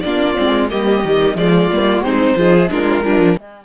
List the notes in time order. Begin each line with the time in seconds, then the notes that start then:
0.00 A#3 D4 F4 D5
0.35 G#3 C4
0.70 G3 A#3 G4 D#5
1.04 D#3 G3
1.34 F3 G#3 F4 D5
1.72 G3 A#3
1.99 G#3 C4 D#4 C5
2.36 F3 F4 G#4
2.69 G#3 D4 F4 A#4
3.03 G3 D4 F4
3.19 F3